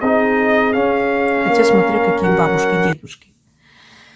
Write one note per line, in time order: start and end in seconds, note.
0.00 0.75 C4
0.00 0.73 D#4
0.00 1.48 G#4
0.00 0.73 D#5
0.73 2.93 C#4
0.73 1.46 C#4
0.73 2.21 F5
1.46 2.21 A#3
1.46 2.93 A#4
2.22 2.93 F#3
2.22 2.93 F#5